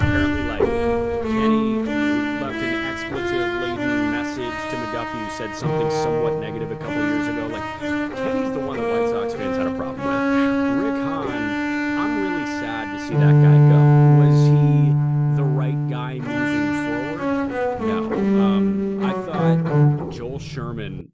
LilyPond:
\new Staff \with { instrumentName = "double bass" } { \time 4/4 \tempo 4 = 96 d'4 ais4 a4 d'4 | e'4 f'4 d'4 dis'4~ | dis'4 dis2 d'4 | dis'8 d'8 c'4 ais4 c'4 |
cis'2 d'2~ | d'4 d2.~ | d2 d'4. cis'8 | b8 a8 g4. fis8 e8 d8 | }